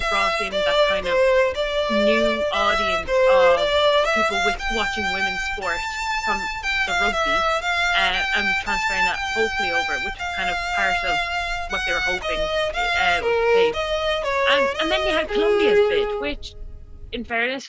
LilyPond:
\new Staff \with { instrumentName = "violin" } { \time 4/4 \tempo 4 = 118 e''4 d''4 c''4 d''4~ | d''4 e''4 c''4 d''4 | e''8 f''8 g''2 a''4~ | a''4 g''8 f''8 e''4 f''4 |
g''4 a''4 g''2 | f''2. fis''4 | dis''4 f''4 ais'4 dis''4 | cis''4 dis''4 gis'2 | }